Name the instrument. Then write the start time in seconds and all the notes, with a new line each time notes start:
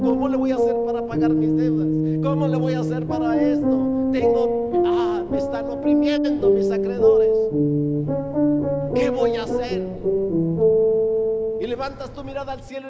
tuba
0.00 C4
0.55 A#3
1.12 D#3
3.09 D#4
3.33 D4
3.62 C4
4.19 A#3
4.72 F4
5.30 C#4
5.82 D4
6.41 G3
6.98 A3
7.51 D3
8.07 C#4
8.33 D4
8.62 C#4
8.92 B3
9.18 A#3
9.49 B3
9.69 F#3
10.03 G3
10.29 E3
10.56 A3